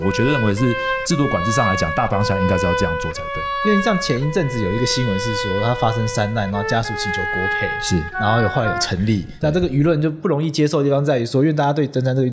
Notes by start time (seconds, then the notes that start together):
0.00 B4
0.56 C5
1.09 C#5
2.11 B4
3.14 C#5
4.20 B4
6.52 A4
6.83 G#4
8.12 F#4
8.62 F4